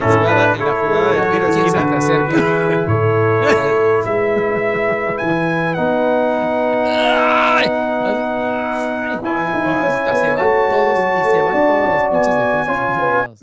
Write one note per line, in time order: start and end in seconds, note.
0.00 0.58 A2
0.00 0.28 C#4
0.00 0.58 E4
0.00 0.26 A4
0.26 0.58 D4
0.26 0.55 B4
0.58 0.86 A3
0.58 1.16 E4
0.58 2.31 A4
0.58 1.74 C#5
0.86 1.14 G#3
1.14 1.43 F#3
1.14 2.31 F#4
1.45 1.74 E3
1.75 2.27 D3
1.75 2.87 B4
2.27 2.84 E3
2.27 5.76 E4
2.27 2.89 G#4
2.86 3.44 A2
2.86 4.02 A4
2.86 4.02 C#5
3.47 4.04 A3
4.02 5.20 G#3
4.02 9.79 B4
4.02 5.17 E5
5.17 5.77 E3
5.17 5.74 G#5
5.74 9.22 B3
5.74 9.22 D#4
5.74 9.20 F#5
9.22 9.51 E4
9.22 10.39 E4
9.22 10.37 G#5
9.53 9.80 D#4
9.80 10.08 C#4
9.80 11.51 C#5
10.11 10.39 B3
10.37 10.67 A3
10.37 12.67 F#4
10.37 12.10 A5
10.67 10.95 G#3
10.95 11.23 F#3
11.23 11.52 A3
11.51 11.83 D4
11.51 12.66 D5
11.83 12.11 C#4
12.11 12.68 B3
12.11 13.26 G#5
12.66 13.26 C#4
12.66 13.25 F4
12.66 12.94 C#5
12.98 13.26 B4